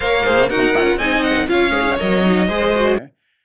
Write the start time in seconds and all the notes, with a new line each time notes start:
0.00 A#3 A#4 C#5 F5
0.24 G#4 C5
0.49 D#4 F#4 A#4 F#5
0.76 C#4 F4
0.97 C4 D#4 D#5 G#5
1.22 F#5
1.47 C#4 F4 C#5 F5
1.71 G#4
1.98 F#3 A#4 D#5
2.24 D#4
2.48 G#3 G#4 C5
2.75 F#4